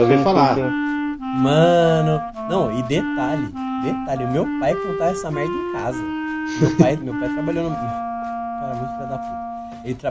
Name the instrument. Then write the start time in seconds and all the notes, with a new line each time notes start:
clarinet
0.00 A#3
0.32 C4
0.59 D4
1.18 C4
1.76 A#3
2.33 A3
2.92 D4
3.51 C4
4.11 A#3
4.39 D4
4.67 G4
5.30 F4
5.87 D#4
7.07 D4
7.65 A#3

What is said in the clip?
ouvi Sim, falar. Sim, sim. Mano, não, e detalhe, detalhe, o meu pai contava essa merda em casa. Meu pai, meu pai trabalhou no. Cara, muito filho da puta. Ele tra-